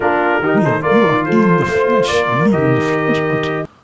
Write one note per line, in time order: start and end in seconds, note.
0.00 0.39 A#3
0.00 0.42 D4
0.00 0.41 F4
0.00 0.63 A#4
0.39 0.81 D#3
0.39 0.81 D#4
0.39 0.62 G4
0.63 0.82 A4
0.63 0.82 C5
0.81 1.06 A#3
0.81 2.49 F4
0.81 1.24 A#4
0.81 1.24 D5
1.06 1.26 D#3
1.24 1.68 F3
1.24 1.68 A4
1.24 2.07 C5
1.68 2.10 A3
1.68 2.10 C5
2.07 2.52 A#3
2.07 3.65 A#4
2.07 2.49 D5
2.51 3.65 D#3
2.51 3.65 G4
2.51 3.65 D#5